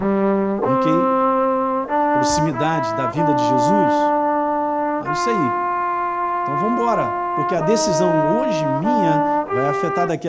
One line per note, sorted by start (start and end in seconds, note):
0.00 0.62 G3
0.64 1.88 C4
1.88 2.51 D4
2.52 3.15 E4
3.15 5.05 D4
5.05 7.57 F4
7.59 8.83 D#4
8.83 9.46 D4
9.47 10.11 G4